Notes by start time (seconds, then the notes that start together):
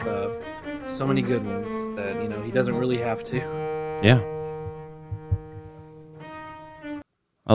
0.00 A#3
0.42 D#4
0.63 D4
0.81 C4
1.04 G3
1.26 C4
1.44 A#3
1.63 A3
2.10 A#3
2.29 G#3
2.50 G3
2.70 D#3
2.90 A#3
3.32 D#3
6.20 D#4
6.82 D4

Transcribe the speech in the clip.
uh, so many good ones that you know he doesn't really have to. Yeah. I